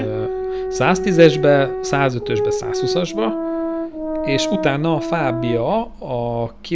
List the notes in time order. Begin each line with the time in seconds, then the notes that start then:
0.00 F#4
2.18 G#4
2.60 F#4
3.05 E4
3.91 D#4
4.78 E4